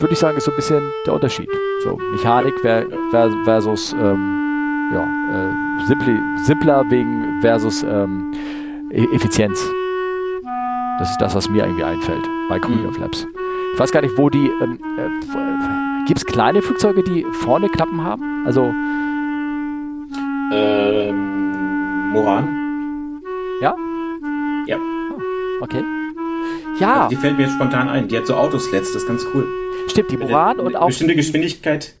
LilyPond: \new Staff \with { instrumentName = "clarinet" } { \time 4/4 \tempo 4 = 62 a'4. g'8 fis'4 e'4 | d'1~ | d'4~ d'16 e'8 fis'4 b4 e'16~ | e'4.~ e'16 fis'4 e'8 dis'8 cis'16~ |
cis'8. fis'4 e'4 d'4~ d'16~ | d'8. cis'4 d'2~ d'16 | fis'8 e'8 d'8 e'8 fis'8 dis'8 e'8 dis'8 | cis'4 fis'2. | }